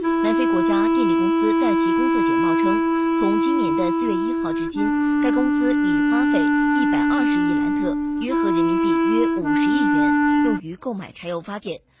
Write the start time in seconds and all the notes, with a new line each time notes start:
0.00 E4
4.73 D4
8.27 E4
9.41 D4